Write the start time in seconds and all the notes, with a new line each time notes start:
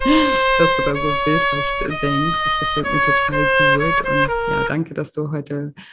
0.00 C5
0.94 C#5
1.89 D#5
2.83 C#5
3.31 C5
3.78 C#5
4.04 C5
4.28 A#4